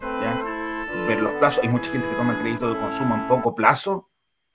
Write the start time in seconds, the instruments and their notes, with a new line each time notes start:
0.00 bassoon A3, clarinet C4, oboe B4, flute C5
0.43 clarinet E4, oboe A4
0.85 bassoon D3, clarinet F4, flute B4
1.31 clarinet B3
1.74 bassoon E3, clarinet E4, oboe G#4
2.16 clarinet D4
2.59 bassoon A2, clarinet C#4, oboe E4, flute A4